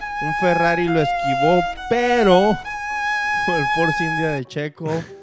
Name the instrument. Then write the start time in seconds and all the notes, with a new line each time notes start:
violin
0.00 G#5
0.87 F5
1.76 F#5
2.64 G#5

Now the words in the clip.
un Ferrari lo esquivó, pero el Force India de Checo